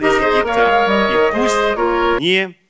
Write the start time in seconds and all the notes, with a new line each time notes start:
0.01 D#4 G4 A#4 D#5
0.20 G#4 C5
0.43 A#3 A#4 C#5 F5
0.65 G#3
0.86 G3 D#5
1.12 D#3
1.32 G#3 G#4 C5
1.75 A#3 F4 A#4 C#5